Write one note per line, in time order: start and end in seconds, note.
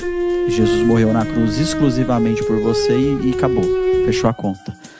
0.00 1.04 F4
1.04 2.11 D#4
2.13 3.19 G#4
3.19 4.26 F#4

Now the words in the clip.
Jesus morreu na cruz exclusivamente por você e, e acabou, fechou a conta.